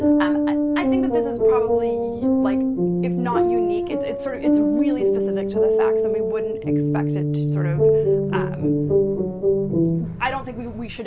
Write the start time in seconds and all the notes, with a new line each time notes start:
0.00 D4
0.82 C4
1.10 A#3
1.39 A3
1.66 A#3
2.21 C4
2.76 F3
3.34 F4
3.89 C#4
4.43 D4
4.98 G3
5.53 A3
6.64 D3
7.78 A3
8.03 G3
8.32 F#3
8.60 D3
8.88 G3
9.16 F#3
9.41 G3
9.72 E3